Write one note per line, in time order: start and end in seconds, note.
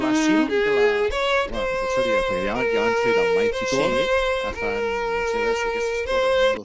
0.00 0.49 D#4
0.49 1.10 G#4
1.10 1.48 C#5
1.53 2.54 C5
2.54 3.52 A#4
3.52 4.53 C5
4.54 6.05 A#4
6.05 6.56 C5